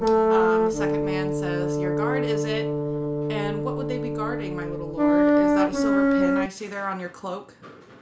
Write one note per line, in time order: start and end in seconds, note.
0.00 0.71 A3
0.71 4.96 D3
4.96 5.70 D4
5.71 6.45 C#4